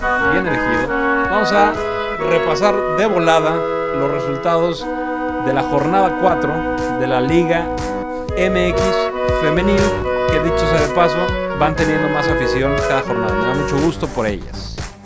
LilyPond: <<
  \new Staff \with { instrumentName = "flute" } { \time 4/4 \tempo 4 = 138 dis''8 cis''8 b'4 cis''4 dis''4 | e''2 dis''4 e''4~ | e''2. fis''4~ | fis''1~ |
fis''2. dis''4 | e''4 dis''4 cis''4 dis''4 | e''4 dis''4 cis''4 b'4~ | b'4 e''4 cis''2 | }
  \new Staff \with { instrumentName = "oboe" } { \time 4/4 fis'4 gis'4 fis'2 | b'4 cis''4 b'2~ | b'1~ | b'1~ |
b'1 | cis''4 b'4 ais'4 b'4 | cis''4 b'4. ais'8 gis'4~ | gis'4 cis''8 b'8 ais'2 | }
  \new Staff \with { instrumentName = "clarinet" } { \time 4/4 b8 cis'8 dis'4 cis'4 b8 dis'8 | gis'4 fis'2 gis'4~ | gis'2. dis'4~ | dis'1~ |
dis'2. gis'4 | fis'1~ | fis'2~ fis'8. e'16 dis'4 | e'8 fis'8 gis'4 fis'2 | }
  \new Staff \with { instrumentName = "bassoon" } { \time 4/4 b8 ais8 gis4 ais4 b8 ais8 | gis4 ais4 b4 e4~ | e2. b4~ | b1~ |
b1 | ais4 b4 fis4 b4 | ais4 b4 fis4 gis8 fis8 | e8 dis8 cis4 fis2 | }
>>